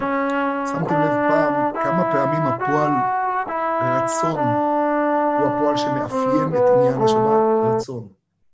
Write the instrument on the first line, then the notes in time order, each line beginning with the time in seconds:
trombone
0.00 C#4
0.89 D4
1.74 E4
2.60 F#4
3.47 E4
4.34 D4
6.08 C4
6.50 B3
6.98 A3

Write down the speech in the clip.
שמתם לב פעם כמה פעמים הפועל רצון הוא הפועל שמאפיין את עניין השבת? רצון.